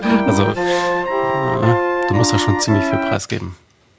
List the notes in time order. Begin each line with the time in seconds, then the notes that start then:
0.00 G3 E4 A#4 G5
0.52 F3 F4 C5 A5
1.05 E4 G4 A#5
1.58 F4 A5
2.11 D4 D5 A#5
2.65 C#4 E4 E5 A5
2.91 G5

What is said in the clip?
Mhm. Also äh, du musst da schon ziemlich viel preisgeben.